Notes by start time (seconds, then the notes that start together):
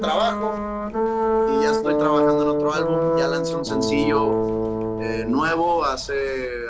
0.00 G#3
0.92 A3
1.82 D3
2.72 E3
3.65 A2